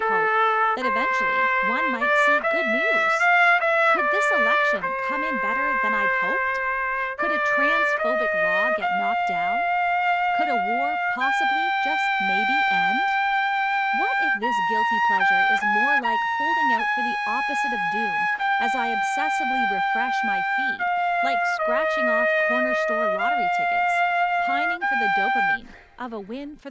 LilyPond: \new Staff \with { instrumentName = "trumpet" } { \time 4/4 \tempo 4 = 75 a'4 c''4. d''8 e''4 | f''8 e''8 d''4 c''2~ | c''4 d''4 dis''4 f''4~ | f''2 g''2~ |
g''2 ais''4 g''8 gis''8 | ais''4 gis''2 g''4~ | g''2 f''4 dis''4~ | dis''4 f''2 g''4 | }